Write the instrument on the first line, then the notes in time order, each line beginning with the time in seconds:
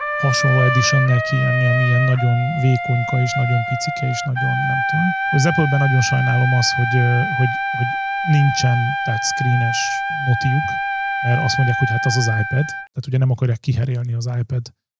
trumpet
0.00 D5
1.07 D#5
2.16 F5
4.34 G5